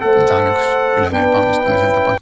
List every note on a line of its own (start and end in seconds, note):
0.00 1.11 A3
0.00 1.09 A4
0.00 1.11 C5
0.00 1.10 F#5
1.10 1.65 B3
1.10 1.64 D4
1.10 2.18 B4
1.10 2.18 G5
1.64 2.18 C#4
1.64 2.18 E4